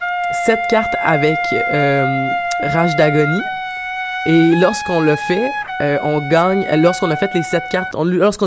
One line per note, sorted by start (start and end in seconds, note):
0.00 3.38 F5
3.38 4.50 F#5
4.50 5.63 G#5
5.67 7.91 F#5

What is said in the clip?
sept cartes avec euh, Rage d'agonie. Et lorsqu'on le fait, euh, on gagne, lorsqu'on a fait les sept cartes, on- lorsqu'on